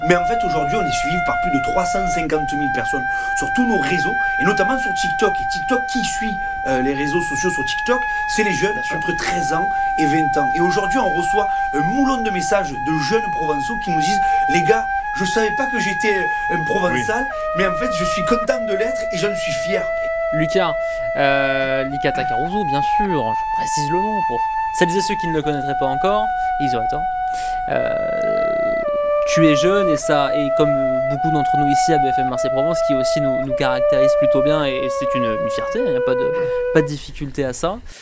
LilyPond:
\new Staff \with { instrumentName = "flute" } { \time 4/4 \tempo 4 = 52 f''2 g''2~ | g''2 gis''2 | g''2. gis''4 | g''4 gis''2 dis''4 |
e''2. fis''8 gis''8 | a''2 fis''2 | e''4 d''4 e''4 fis''4 | e''4 d''4 cis''4 b'4 | }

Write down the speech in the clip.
Mais en fait, aujourd'hui, on est suivi par plus de 350 000 personnes sur tous nos réseaux, et notamment sur TikTok. Et TikTok, qui suit euh, les réseaux sociaux sur TikTok? C'est les jeunes entre 13 ans et 20 ans. Et aujourd'hui, on reçoit un moulon de messages de jeunes provençaux qui nous disent les gars, je savais pas que j'étais un provençal, mais en fait, je suis content de l'être et j'en suis fier. Lucas, euh, Licata Caruso, bien sûr, je précise le nom pour celles et ceux qui ne le connaîtraient pas encore, ils auraient tort. Euh, tu es jeune et ça, et comme euh, beaucoup d'entre nous ici à BFM Marseille Provence, qui aussi nous, caractérise plutôt bien, et, c'est une, fierté, il n'y a pas de, difficulté à ça.